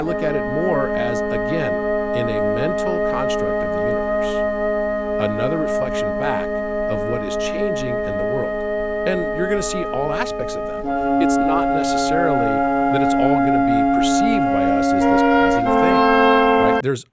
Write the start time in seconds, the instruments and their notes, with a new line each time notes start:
0.00 bassoon G#3, clarinet C4, oboe G#4, flute D#5
10.83 bassoon C#3, clarinet C#4, flute F5
14.42 bassoon C#4
15.00 oboe A#4
15.61 bassoon A3, clarinet C4, oboe C5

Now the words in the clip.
look at it more as, again, in a mental construct of the universe, another reflection back of what is changing in the world. And you're going to see all aspects of that. It's not necessarily that it's all going to be perceived by us as this positive thing, right? There's